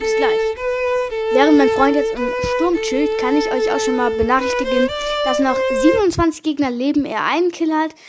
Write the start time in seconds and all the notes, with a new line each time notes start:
0.00 A4
0.56 B4
1.09 A4
2.15 B4
2.74 A4
4.37 B4
4.63 C5
4.88 D5
5.47 C5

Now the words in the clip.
Bis gleich. Während mein Freund jetzt im Sturm chillt, kann ich euch auch schon mal benachrichtigen, dass noch 27 Gegner leben, er einen Kill hat.